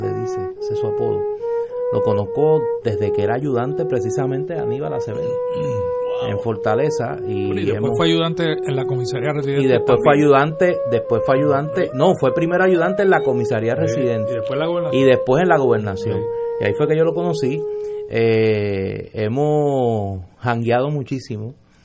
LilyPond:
\new Staff \with { instrumentName = "horn" } { \time 4/4 \tempo 4 = 106 fis'4 gis'4. ais'8 b'4 | ais'4 gis'4 fis'2 | gis'8 ais'8 b'2~ b'8 ais'8~ | ais'8 fis'4 gis'4 fis'4.~ |
fis'8 gis'2 cis''4 c''8~ | c''8 cis''8 dis''8 c''8 cis''8 dis''8 gis'4 | cis''2 c''4 gis'4 | ais'2 gis'2 | }